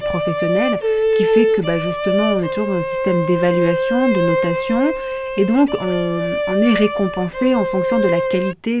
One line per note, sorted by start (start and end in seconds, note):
0.00 0.81 D5
0.81 1.62 A4
1.63 2.42 D5
2.42 5.66 C5
5.67 7.29 D5
7.33 8.53 C5